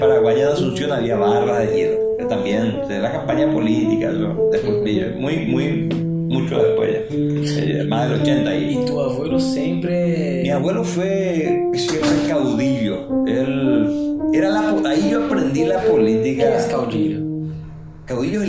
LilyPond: \new Staff \with { instrumentName = "tuba" } { \time 4/4 \tempo 4 = 110 a4 fis4 gis4 a4 | b4 cis'4 dis'4 e'8 e8 | a8 gis8 fis4 e2 | a4 d2 d'4 |
b4 c'4 f2~ | f4 f'4 d'4 cis'4 | c'4 d'4 dis'4. d'8 | c'8 ais8 a4 ais4 dis4 | }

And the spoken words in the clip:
Paraguay, en Asunción había barras de hielo, también de la campaña política, eso, después, muy, muy, mucho después ya, eh, más del 80 y, E tu abuelo sempre... mi abuelo fue siempre caudillo. Él era la, ahí yo aprendí la política. é caudilho? Caudillo es